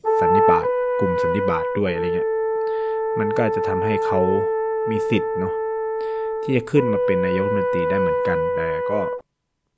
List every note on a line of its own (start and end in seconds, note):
0.04 0.62 A4
0.62 1.84 B4
1.85 6.74 A4
6.74 9.19 B4